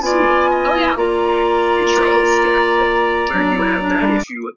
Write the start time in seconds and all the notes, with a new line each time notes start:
0.00 B3 F4 D5 G#5
0.50 D#5
0.71 E4
0.96 A#3 F4 D5 A#5
3.31 F#3 D4
3.55 E4
3.79 D4
3.99 G3